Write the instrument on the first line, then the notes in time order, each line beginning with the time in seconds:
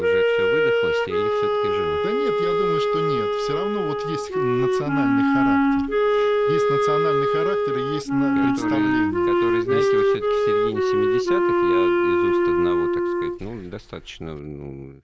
clarinet
0.00 A#4
1.08 G#4
4.29 F#4
4.84 C#4
5.88 G#4
8.05 C#4
8.58 D#4
9.11 F4
9.65 G4
10.18 G#4
10.72 F#4
11.24 F4